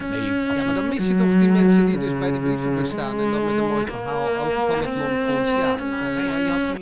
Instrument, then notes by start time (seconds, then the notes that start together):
cello
0.00 C#4
0.99 F#3
1.94 C#3
2.90 G#3
3.88 A#3
4.84 C4
5.78 C#4